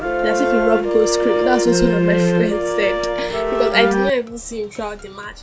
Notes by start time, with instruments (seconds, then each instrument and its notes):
0.00 cello A3, viola F4, horn C5, clarinet F5
0.82 cello A#3, horn A#4, clarinet D5
1.65 cello F3, clarinet C5
2.07 horn A4
2.47 cello A#3, horn A#4, clarinet D5
3.31 cello A3, viola G4, clarinet E5
3.71 cello G3, clarinet F5
3.91 clarinet G5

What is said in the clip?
As if he robbed Ghost Scream. That's what one of my friends said. Because I did not even see him throughout the match.